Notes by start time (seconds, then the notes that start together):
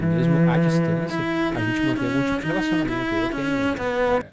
0.00 E3
1.09 E4
1.55 D#4
1.96 C#4
2.42 D#4
2.88 E4
3.32 C#4
3.77 B3